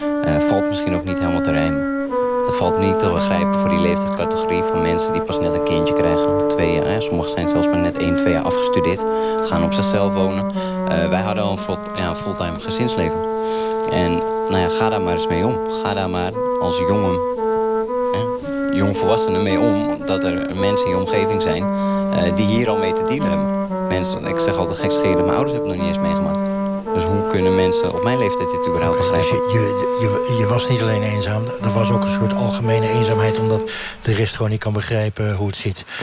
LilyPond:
\new Staff \with { instrumentName = "bassoon" } { \time 4/4 \tempo 4 = 57 d'4 cis'4 b8 a8 g4 | a4 d2 d'8 cis'8 | b8 a8 g4 fis4 gis4 | a2.~ a8 b8~ |
b8 a8 b8 cis'8 a8 d'8 cis'8 b8 | a8 g4 a8 g8 fis8 e8 d8~ | d8 g4 a8 ais8 b4.~ | b2 g4 a4 | }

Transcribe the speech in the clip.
eh, valt misschien ook niet helemaal te rijmen. Het valt niet te begrijpen voor die leeftijdscategorie van mensen die pas net een kindje krijgen. Twee jaar, hè, sommigen zijn zelfs maar net één, twee jaar afgestudeerd. Gaan op zichzelf wonen. Eh, wij hadden al een fulltime gezinsleven. En nou ja, ga daar maar eens mee om. Ga daar maar als jongen, hè, jongvolwassene mee om... dat er mensen in je omgeving zijn eh, die hier al mee te dealen hebben. Mensen, ik zeg altijd gekscherend, mijn ouders hebben het nog niet eens meegemaakt. Dus hoe kunnen mensen op mijn leeftijd dit überhaupt Dus begrijpen? je, je, je, je was niet alleen eenzaam, er was ook een soort algemene eenzaamheid... omdat de rest gewoon niet kan begrijpen hoe het zit.